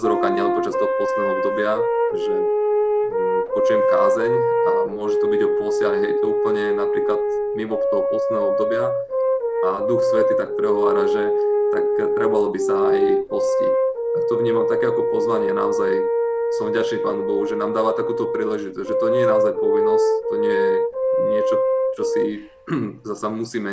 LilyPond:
\new Staff \with { instrumentName = "horn" } { \time 4/4 \tempo 4 = 86 f'4 c''4. ais'8 gis'4~ | gis'8 ais'8 c''4 ais'4 gis'4~ | gis'2. cis''4~ | cis''4 c''8 ais'8 c''4 gis'4~ |
gis'2 g'4 c''4 | ais'1~ | ais'2. c''4 | a'4 ais'4 c''4. ais'8 | }